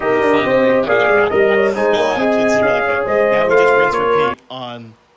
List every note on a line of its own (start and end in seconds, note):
0.00 0.20 D#4
0.00 0.87 G4
0.00 0.44 A#4
0.00 0.86 D#5
0.20 0.42 D4
0.44 0.86 C4
0.44 0.85 C5
0.85 1.08 A#3
0.85 1.30 G#4
0.85 1.28 D5
0.85 1.29 F5
1.08 1.29 G#3
1.29 1.75 G3
1.29 1.73 A#4
1.29 1.72 D#5
1.29 1.52 D#5
1.54 1.75 C#5
1.75 1.96 G#3
1.75 2.18 D#4
1.75 1.97 C5
1.75 2.61 G#5
1.96 2.15 A#3
1.96 2.18 C#5
2.15 2.59 C4
2.15 3.48 G#4
2.15 2.83 D#5
2.61 3.04 C#4
2.61 3.04 F5
2.85 3.04 C#5
3.04 3.48 G#3
3.04 3.91 C5
3.04 3.50 D#5
3.48 3.90 A3
3.48 4.34 F4
3.48 3.92 F5
3.90 4.34 A#3
3.90 4.34 A#4
3.90 4.34 C#5